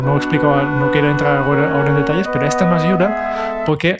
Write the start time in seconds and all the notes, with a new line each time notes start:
0.00 B2 D4 F#4 B4
0.76 B3
1.48 A#3 C#4 C#5
2.21 B3 D#5
2.97 G#3 G#4 E5
3.35 A4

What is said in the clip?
no explico, no quiero entrar ahora, en detalles, pero esto nos ayuda porque